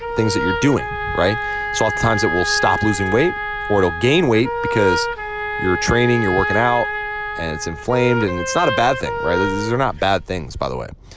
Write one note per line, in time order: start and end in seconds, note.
0.00 0.76 A#4
0.76 4.42 G#4
4.43 5.16 A#4
5.16 7.85 G#4
7.89 8.26 A#4
8.26 9.03 C5
9.04 9.81 A#4